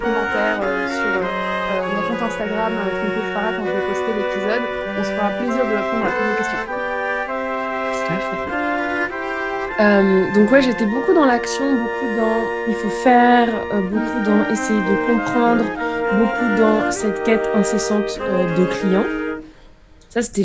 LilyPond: <<
  \new Staff \with { instrumentName = "clarinet" } { \time 4/4 \tempo 4 = 99 fis''4 f''4 dis''4 cis''4~ | cis''2 d''2~ | d''4 e''4 fis''4 g''4 | e''2 f''4 g''4 |
a''2 ais''2~ | ais''2. g''4~ | g''4 f''8. gis''16 f''2 | dis''2 c''4 ais'4 | }
  \new Staff \with { instrumentName = "trumpet" } { \time 4/4 ais'4 gis'8 ais'8 c''4 cis''8 b'8 | ais'2 b'2~ | b'4 c''2 d''4 | c''2~ c''8 b'8 c''4~ |
c''2 d''2~ | d''2. ais'4 | c''4. gis'8 ais'4. f'8 | g'2 gis'2 | }
  \new Staff \with { instrumentName = "cello" } { \time 4/4 cis'8 dis'8 f'8 fis'8 gis'2 | fis'1 | g'2 a'4 g'4~ | g'2 f'4 g'4 |
f'1~ | f'2. dis'4~ | dis'2~ dis'8 c'8 d'4 | ais2 c'8 cis'8 dis'4 | }
  \new Staff \with { instrumentName = "bassoon" } { \time 4/4 ais8 c'8 cis'4 fis4 f4 | fis2 b2 | g4 c'4 b8 a8 b4 | c'2 d'4 e'4 |
f'4 f4 ais2~ | ais2. dis'8 d'8 | c'8 ais8 gis8 f8 ais4 ais,4 | dis2 gis4 dis4 | }
>>